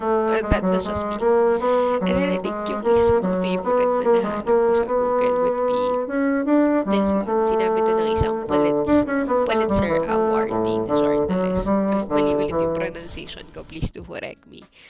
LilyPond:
\new Staff \with { instrumentName = "bassoon" } { \time 4/4 \tempo 4 = 149 a4 gis8 fis8 gis4 ais4 | b4 fis4 gis4 ais4 | fis4 b4 ais8 gis8 ais4 | b2. cis'4 |
d'4 g4 a2~ | a4 d4 d'8 cis'8 b8 a8 | g8 e8 a4 a,4 d4 | fis4 g4 d4 e4 | }